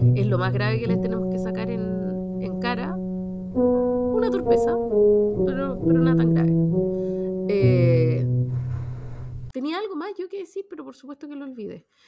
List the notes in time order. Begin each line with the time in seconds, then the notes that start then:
0.00 B2
0.86 F#3
3.55 B3
4.45 A#3
4.89 G#3
5.36 F#3
5.82 E3
6.70 F#3
7.61 B2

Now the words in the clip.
Es lo más grave que les tenemos que sacar en, en cara. Una torpeza, pero, pero nada tan grave. Eh, tenía algo más yo que decir, pero por supuesto que lo olvidé.